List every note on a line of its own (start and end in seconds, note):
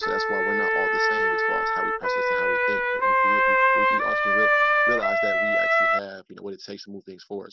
0.01 2.01 A4
2.02 3.00 B4
3.00 3.99 C5
3.99 4.99 D5
5.01 5.99 E5